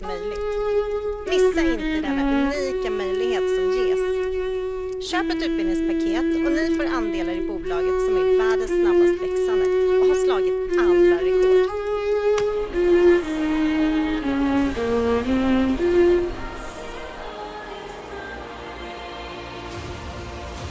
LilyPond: \new Staff \with { instrumentName = "viola" } { \time 4/4 \tempo 4 = 118 gis'2~ gis'8 fis'8 e'8 dis'8 | cis'4 fis'2.~ | fis'2 e'2~ | e'2. fis'4~ |
fis'4 f'4 fis'2~ | fis'4 f'4 fis'4 gis'4~ | gis'4 f'4 dis'2 | cis'4 ais4 c'4 f'4 | }